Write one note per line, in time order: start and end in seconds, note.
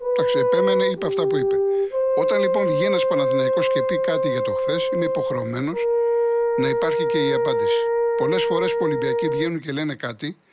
0.00 0.95 B4
0.96 1.90 G4
1.90 5.71 C5
5.71 9.52 A#4